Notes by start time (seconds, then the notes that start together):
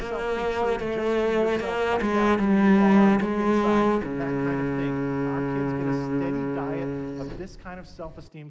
0.00 A#3
0.79 A3
1.60 A#3
2.01 G#3
2.38 G3
3.20 G#3
4.04 C#3